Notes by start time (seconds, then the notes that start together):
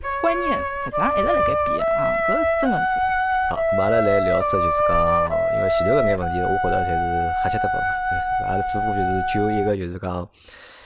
0.02 C#5
0.91 D5
1.78 E5
2.64 F#5
3.54 E5
4.40 D5
5.29 E5
6.19 F#5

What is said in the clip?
观念，实际上一直辣盖变个啊，搿真个是。好，咁阿拉来聊只就是讲，因为前头搿眼问题，我觉着侪是瞎七搭八嘛。就阿拉只不过就是就一个就是讲